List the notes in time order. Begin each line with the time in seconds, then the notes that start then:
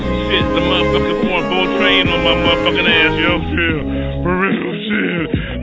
0.00 G#3 D#4 G#4 C5
1.37 A#3 C#4 C#5
1.71 G4
2.05 C4 D#4 G#4 C5
2.38 C#4
2.72 D#4 A#4